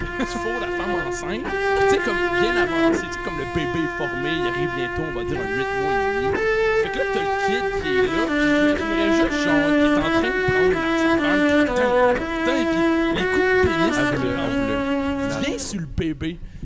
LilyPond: \new Staff \with { instrumentName = "cello" } { \time 4/4 \tempo 4 = 123 f'2. g'4 | f'4. e'8 f'2~ | f'2. g'4~ | g'4 a'4 g'2 |
fis'8 e'8 d'4 e'4 d'4~ | d'8 e'8 fis'4 e'4 d'4 | b4 e'2 fis'4 | e'8 d'8 cis'2. | }